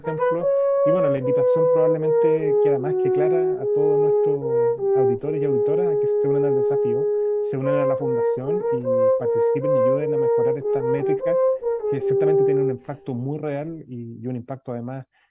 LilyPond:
\new Staff \with { instrumentName = "horn" } { \time 4/4 \tempo 4 = 150 ais'8 b'8 cis''2 b'4~ | b'4 ais'4 gis'4 fis'4~ | fis'4 gis'2 ais'4 | g'4 gis'2.~ |
gis'2. c''4 | ais'4 gis'8 ais'8 c''4 ais'4 | c''4 ais'4. gis'8 ais'8 g'8 | c''4 ais'8 gis'8 g'2 | }